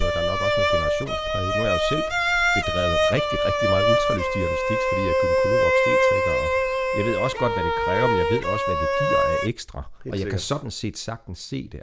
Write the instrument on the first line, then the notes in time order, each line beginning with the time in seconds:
violin
0.00 D5
1.07 D#5
2.10 F5
2.62 D#5
3.15 D5
4.18 C5
7.36 A#4
8.42 C#5